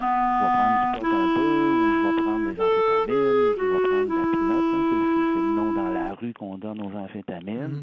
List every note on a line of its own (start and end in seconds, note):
0.00 0.99 B3
1.00 2.53 E4
2.56 3.07 A4
3.07 3.56 G#4
3.56 4.06 F#4
4.06 6.10 E4